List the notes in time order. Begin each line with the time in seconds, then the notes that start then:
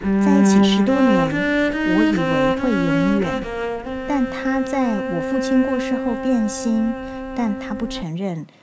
0.03 G3
0.87 C4
1.31 D4
1.72 D#4
2.16 C4
2.57 C#4
3.22 C4
3.42 A#3
3.85 C4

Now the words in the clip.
在一起十多年，我以为会永远，但他在我父亲过世后变心，但他不承认，